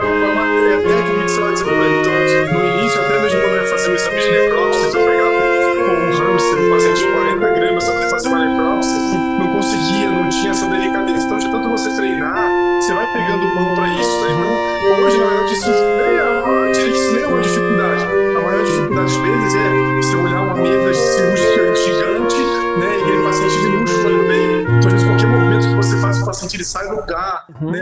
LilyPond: <<
  \new Staff \with { instrumentName = "trumpet" } { \time 4/4 \tempo 4 = 73 c''4 cis''4 dis''4 f''4 | dis''2 f''4 cis''4 | c''4 f''4 g''2~ | g''2. a''4~ |
a''4 ais''2 f''4 | dis''8 d''2~ d''8 c''4~ | c''4 dis''2 cis''4 | c''2 ais'2 | }
  \new Staff \with { instrumentName = "violin" } { \time 4/4 gis'2 ais'8 c''8 cis''4~ | cis''4 c''8 ais'8 c''4. ais'8 | a'8 ais'8 c''2.~ | c''1~ |
c''4 d''2 c''4~ | c''2 b'4 g'4~ | g'4 c''2 ais'4~ | ais'4 a'4 f'2 | }
  \new Staff \with { instrumentName = "clarinet" } { \time 4/4 dis'4 f'4 fis'4 gis'4 | ais'4 gis'8 fis'8 f'2~ | f'2 e'2~ | e'2. f'4~ |
f'2 g'4 gis'4 | g'4 gis'4 g'8 f'8 dis'4~ | dis'4 g'4 f'2 | fis'4 f'8 dis'8 cis'2 | }
  \new Staff \with { instrumentName = "tuba" } { \time 4/4 gis4 f4 dis4 cis4 | fis4 gis4 a4 ais4 | f8 g8 a8 ais8 c'2~ | c'2. f'4 |
f4 ais4 g4 gis8 ais8 | c'4 f4 g4 c4~ | c4 c'8 ais8 a4 ais4 | dis4 f4 ais,2 | }
>>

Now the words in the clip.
é uma é técnica que você vai desenvolvendo. Então, no início, até mesmo quando eu ia fazer um exame de necrópsia, que eu pegava pô, um hamster, um paciente de 40 gramas para poder fazer uma necrópsia, não conseguia, não tinha essa delicadeza. Então, de tanto você treinar, você vai pegando mão para isso. Né? Então, hoje, na verdade, isso nem é, eu diria que isso nem é uma dificuldade. A maior dificuldade, às vezes, é você olhar uma mesa cirúrgica gigante, né, e aquele paciente minúsculo ali no meio. Então, às vezes, qualquer movimento que você faz, o paciente ele sai do lugar, né,